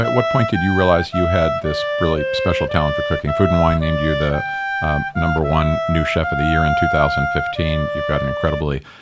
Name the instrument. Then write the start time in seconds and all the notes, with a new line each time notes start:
clarinet
0.02 E5
0.53 G5
1.12 E5
1.63 D5
2.16 C5
2.68 D5
3.26 E5
3.80 D5
4.31 G5
5.14 F5
5.42 E5
6.21 F5
7.55 D5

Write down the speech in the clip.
at what point did you realize you had this really special talent for cooking? Food and Wine named you the um, number one new chef of the year in 2015. You've got an incredibly